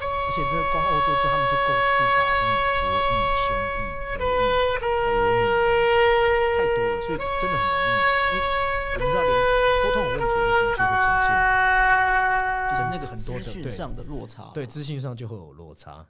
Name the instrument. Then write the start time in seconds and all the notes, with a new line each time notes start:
oboe
0.00 C#5
4.19 B4
4.81 A#4
7.18 C#5
8.99 B4
10.19 A#4
10.77 F#4